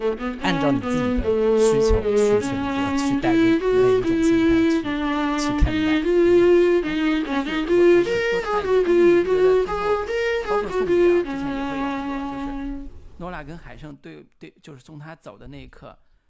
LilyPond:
\new Staff \with { instrumentName = "viola" } { \time 4/4 \tempo 4 = 149 a8 b8 cis'4 b4 a4~ | a4 gis4 cis'2 | e'4 fis'4 e'2 | d'2 dis'4 f'4~ |
f'4 dis'4 cis'8 dis'8 f'4 | ais'4 gis'8 fis'8 f'4 fis'4 | gis'4 ais'4 gis'8 fis'8 f'4 | cis'1 | }